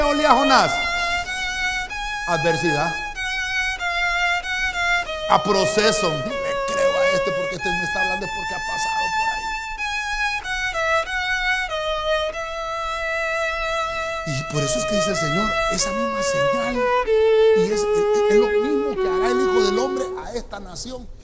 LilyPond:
\new Staff \with { instrumentName = "violin" } { \time 4/4 \tempo 4 = 95 dis''4 f''4 fis''4 gis''4~ | gis''4 fis''4 f''4 fis''8 f''8 | dis''2 cis''2 | gis''4 a''2~ a''8 gis''8~ |
gis''8 fis''8 e''8 fis''4 dis''4 e''8~ | e''2. dis''4 | e''4 cis''4. b'8 a'4 | gis'2 fis'2 | }